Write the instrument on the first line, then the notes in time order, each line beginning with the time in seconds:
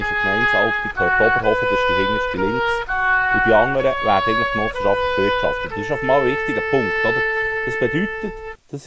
oboe
0.00 G#4
0.96 F#4
1.42 B4
2.37 A#4
2.87 F#4
3.78 C#5
4.74 B4
5.70 A4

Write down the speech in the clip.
ist eine Gemeinsalp, die gehört Oberhofen, das ist die hinterste links. Und die anderen werden eigentlich genossenschaftlich bewirtschaftet. Das ist auf mal ein wichtiger Punkt, oder? Das bedeutet, Das